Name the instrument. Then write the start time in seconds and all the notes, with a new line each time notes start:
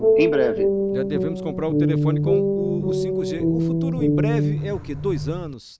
tuba
0.00 A3
0.56 G3
1.12 F#3
1.68 D3
2.24 G3
2.81 F#3
3.39 E3
3.97 D3